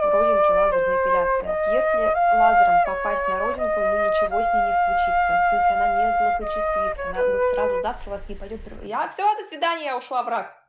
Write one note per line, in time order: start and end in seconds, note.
0.00 0.71 D5
0.71 1.42 C5
1.44 2.14 D#5
2.14 2.84 F5
2.84 3.56 C#5
3.57 4.28 D#5
4.30 6.41 F5
6.41 6.94 D#5
6.96 7.14 C#5
7.15 7.86 B4